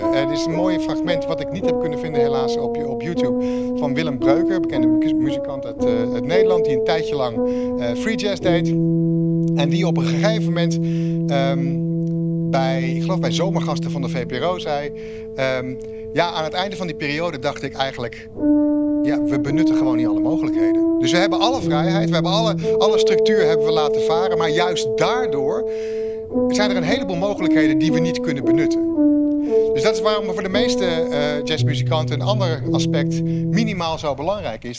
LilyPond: \new Staff \with { instrumentName = "tuba" } { \time 4/4 \tempo 4 = 57 e'8 dis'8 cis'8 b8 ais4 b4 | e'8 dis'8 cis'8 b8 a4 b4 | e1~ | e4. a2~ a8~ |
a4. d'4 dis'4 e'8~ | e'8 e4 a2~ a8~ | a4 b8 cis'8 dis'8 b8 e'8 d'8 | a4 b4 b,4 e4 | }